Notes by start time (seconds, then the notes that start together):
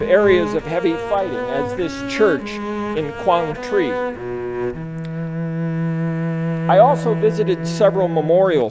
0.00 G#3
0.60 A#3
1.19 B3
1.80 C#4
2.39 G#3
2.97 A#3
3.55 B3
4.15 B2
4.74 E3